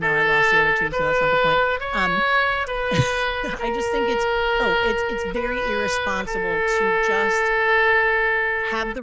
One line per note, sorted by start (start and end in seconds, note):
0.01 0.90 A4
0.92 1.80 B4
1.80 2.67 C#5
2.67 3.56 B4
3.59 5.34 A#4
5.34 6.24 B4
6.26 8.95 A4